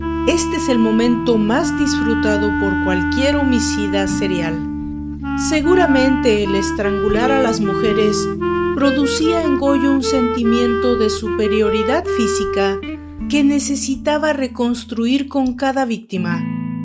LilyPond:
\new Staff \with { instrumentName = "clarinet" } { \time 4/4 \tempo 4 = 150 e'1 | d'1~ | d'1~ | d'4 cis'4 d'2 |
e'4 g'4 a'4 g'4~ | g'4 f'4 c''8 ais'8 a'8 f'8 | e'4 a'4 g'2 | f'8 g'8 a'4 g'2 | }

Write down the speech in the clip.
Este es el momento más disfrutado por cualquier homicida serial. Seguramente el estrangular a las mujeres producía en Goyo un sentimiento de superioridad física que necesitaba reconstruir con cada víctima.